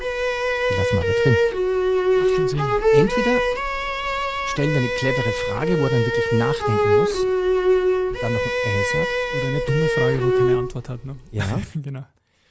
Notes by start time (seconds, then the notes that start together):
0.00 B4
1.02 A#4
1.52 F#4
2.58 G#4
2.81 A4
3.07 B4
3.56 C#5
4.56 B4
5.60 A#4
6.60 G#4
7.14 F#4
8.14 B4
9.67 A#4
10.19 F#4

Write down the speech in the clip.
Die lassen wir aber drin. Macht schon Sinn. Entweder stellen wir eine clevere Frage, wo er dann wirklich nachdenken muss und dann noch ein Äh sagt. Oder eine dumme Frage, wo er keine Antwort hat. Ne? Ja. genau.